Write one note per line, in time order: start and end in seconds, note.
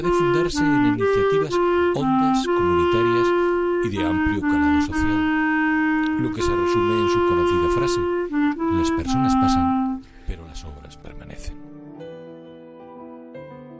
0.00 0.49 F4
0.52 0.97 D4
0.97 1.45 G4
1.49 1.96 F4
1.96 2.44 C4
2.44 3.90 F4
3.92 4.39 D#4
4.39 4.87 D4
4.88 6.35 D#4
6.37 8.29 F4
8.29 8.53 D4
8.55 9.02 E4
9.02 10.00 C4